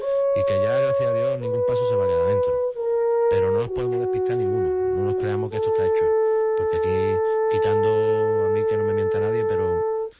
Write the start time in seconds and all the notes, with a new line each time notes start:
0.00 C#5
1.41 B4
2.75 A#4
3.66 F#4
5.50 A4